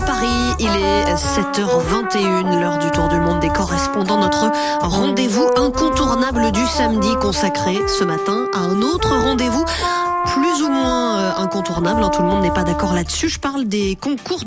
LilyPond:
\new Staff \with { instrumentName = "trombone" } { \time 4/4 \tempo 4 = 147 fis'4. e'8 d'4 cis'4 | b8 g'8 fis'8 e'8 d'2~ | d'4 cis'4 d'2 | g4 b4 c'4. d'8 |
e'8 d'8 c'4 d'4 g'4~ | g'2 a'4 e'4 | f'2 e'2~ | e'4 d'2. | }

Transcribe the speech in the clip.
Paris, il est 7h21, l'heure du tour du monde des correspondants. Notre rendez-vous incontournable du samedi consacré ce matin à un autre rendez-vous plus ou moins euh, incontournable. Hein, tout le monde n'est pas d'accord là-dessus. Je parle des concours